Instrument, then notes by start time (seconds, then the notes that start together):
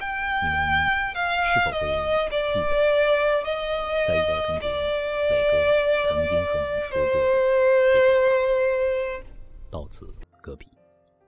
violin
0.00 G5
1.14 F5
1.72 D#5
2.30 D5
3.44 D#5
4.61 D5
6.91 C5